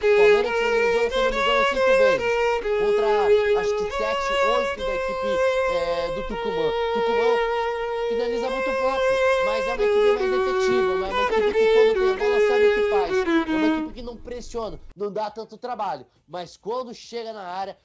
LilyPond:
\new Staff \with { instrumentName = "violin" } { \time 4/4 \tempo 4 = 138 gis'4 ais'4. c''8 cis''4 | c''4 ais'4 gis'2~ | gis'4 cis''2 c''4~ | c''2~ c''8 ais'4.~ |
ais'2.~ ais'8 c''8~ | c''2~ c''8 gis'4 fis'8~ | fis'4. b'8 a'16 gis'16 a'4 fis'8 | gis'2 fis'8 e'8 dis'4 | }